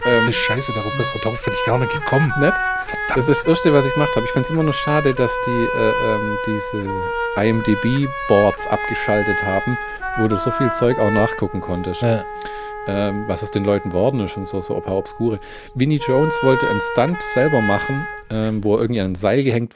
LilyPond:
\new Staff \with { instrumentName = "oboe" } { \time 4/4 \tempo 4 = 105 ais'8 b'8 cis''4. b'8 ais'8 gis'8 | fis'4 gis'8 ais'8 b'2 | cis''4 b'2. | ais'4 b'4 cis''4 gis'4~ |
gis'4. fis'8 e'4 a'4 | gis'1~ | gis'1 | ais'2 gis'2 | }